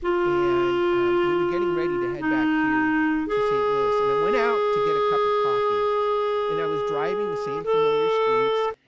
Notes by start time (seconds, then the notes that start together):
0.02 F4
2.18 D#4
3.27 G#4
7.64 A4